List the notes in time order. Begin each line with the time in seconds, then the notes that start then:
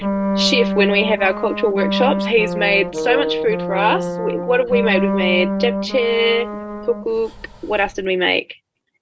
0.00 G3
1.16 G#3
1.73 G3
2.36 F3
2.91 D#3
3.47 F3
4.69 G3
5.87 G#3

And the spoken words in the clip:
chef when we have our cultural workshops. He's made so much food for us. What have we made? We've made japchae, tteokguk. What else did we make?